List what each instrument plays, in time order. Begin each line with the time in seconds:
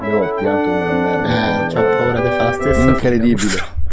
0.00 tuba C#4, trombone E4, horn A4, trumpet E5
0.21 trumpet F#5
0.36 trumpet G5
0.43 tuba D4, trombone D4, trumpet F#5
0.89 tuba C4
1.28 tuba B3, horn B4, trumpet G5
1.70 tuba A3, trombone A4, horn C5
1.76 trumpet F#5
2.15 tuba B3, trombone G4, horn D5, trumpet G5
2.59 tuba C4, horn C5, trumpet E5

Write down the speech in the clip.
Io ho pianto come una merda. Eh, ho paura di fare la stessa. Incredibile.